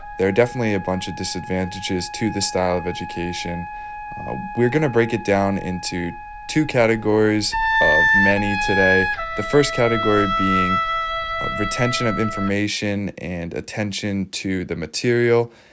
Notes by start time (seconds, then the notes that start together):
0.00 G#5
7.52 A5
8.35 G#5
9.17 E5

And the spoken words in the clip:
there are definitely a bunch of disadvantages to this style of education. Uh, we're going to break it down into two categories of many today. The first category being uh, retention of information and attention to the material,